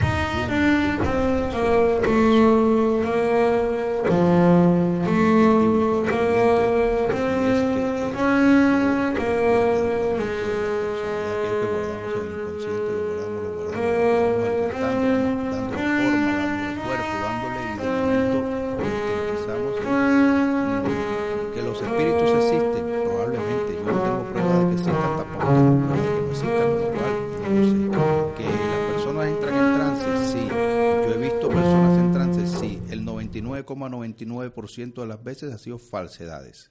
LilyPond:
\new Staff \with { instrumentName = "double bass" } { \time 4/4 \tempo 4 = 59 dis'8 d'8 c'8 ais8 a4 ais4 | f4 a4 ais4 c'4 | cis'4 ais4 gis2~ | gis4. ais4 c'4 d'8~ |
d'8 dis'4 c'4 gis4 cis'8~ | cis'8 gis4 ais4. gis8 fis8 | f8 dis8 cis8 gis8 ais8 gis8 g8 dis8 | gis4 cis'8 c'8 ais4 f4 | }